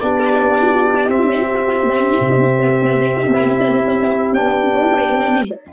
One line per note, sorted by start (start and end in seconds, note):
0.00 1.07 B3
0.00 1.08 D4
0.00 5.45 G4
0.00 1.09 D5
1.07 2.16 C4
1.07 3.26 C4
1.07 4.34 E5
2.20 3.27 C3
3.27 4.36 C4
3.27 4.35 E4
4.34 5.45 B3
4.34 5.44 D4
4.34 5.43 G5